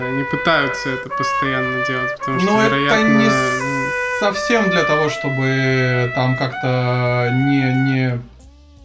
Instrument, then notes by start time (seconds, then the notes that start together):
trumpet
0.00 B4
1.09 C#5
1.44 D5
2.19 C#5
2.91 D5
3.59 B4
4.33 D5
5.05 E5
6.51 F#5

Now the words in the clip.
Они пытаются это постоянно делать, потому что, Но вероятно... это не совсем для того, чтобы там как-то не... не